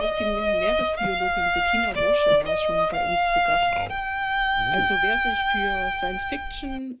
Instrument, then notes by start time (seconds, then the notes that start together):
violin
0.00 D#5
0.96 F5
1.94 D5
2.45 D#5
2.93 F5
3.88 G5